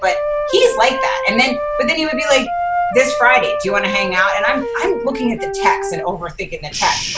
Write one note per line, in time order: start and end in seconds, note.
0.00 0.49 D5
0.49 1.45 C5
1.45 1.93 D5
1.96 2.44 D#5
2.44 2.92 F5
2.92 3.65 D5
3.65 4.14 C5
4.15 4.60 D5
4.60 5.09 A#4
5.10 5.35 A4
5.36 6.10 G4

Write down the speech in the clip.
But he's like that. And then, but then he would be like, this Friday, do you want to hang out? And I'm I'm looking at the text and overthinking the text.